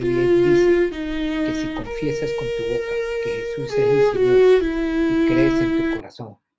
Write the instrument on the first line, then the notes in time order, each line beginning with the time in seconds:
viola
0.01 F4
0.91 D#4
1.85 A#4
3.69 G#4
4.15 F#4
4.61 E4